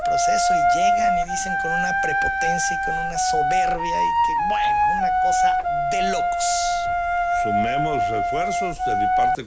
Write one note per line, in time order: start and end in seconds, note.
0.00 1.25 F5
1.26 3.12 G5
3.12 3.75 F#5
3.77 4.38 A#5
4.38 4.99 G#5
4.99 5.61 F#5
5.62 8.75 F5
8.75 9.35 F#5